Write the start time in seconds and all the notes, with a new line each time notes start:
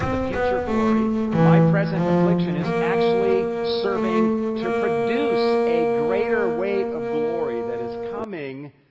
0.00 C4
0.34 B3
0.67 A3
1.33 E3
1.97 F3
2.63 A#3
3.95 A3
4.61 A#3